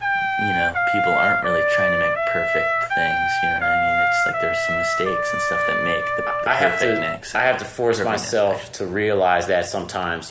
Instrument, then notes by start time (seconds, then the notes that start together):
trumpet
0.00 G5
0.74 F5
1.43 D5
2.16 E5
2.89 G5
3.60 F5
4.33 E5
5.05 D5
6.47 E5